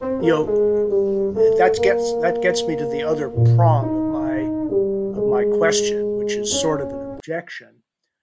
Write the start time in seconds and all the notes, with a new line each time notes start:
0.01 C4
0.22 A#3
0.46 G#3
0.89 G3
1.35 A3
1.77 A#3
3.35 A#2
3.81 D#4
4.70 G3
5.15 G#3
6.51 C#4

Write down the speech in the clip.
you know that gets that gets me to the other prong of my of my question, which is sort of an objection.